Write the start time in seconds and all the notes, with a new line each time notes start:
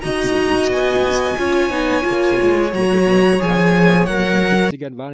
0.00 D#4 F#4 D#5 A#5
0.68 B3 G#5
1.37 C#4 F4 C#5
1.69 B3 D#4
2.01 A#3 F4
2.41 G#3
2.72 F#3 F#4 A#5
3.39 F3 G#4 G#5
4.05 F#3 A#4 F#5